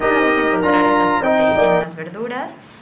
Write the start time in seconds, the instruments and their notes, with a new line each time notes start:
0.00 tuba D#4, trombone G4, horn A#4, trumpet D#5
0.61 tuba D4, trombone F4, trumpet A#5
1.21 tuba C4, trombone D#4, horn D#5, trumpet G5
1.54 tuba A#3, horn D5